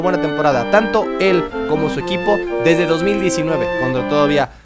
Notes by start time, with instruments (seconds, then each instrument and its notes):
0.00 bassoon D4, viola D4, horn A4, oboe F#5
0.50 bassoon G3, horn A#4, oboe G5
0.98 bassoon C4, viola E4, horn G4, oboe E5
1.24 bassoon A#3, viola D4
1.50 bassoon A3, viola C4, horn A4, oboe F5
1.73 bassoon G3, horn A#4, oboe G5
1.96 bassoon F3, viola F4, horn C5, oboe A5
2.22 horn A4
2.46 bassoon A#3, horn D5, oboe G5
2.94 bassoon C4, viola E4, horn C5
3.46 bassoon F3, viola F4, oboe A5
3.73 viola E4
3.94 bassoon G3, viola D4, oboe G5
4.20 horn B4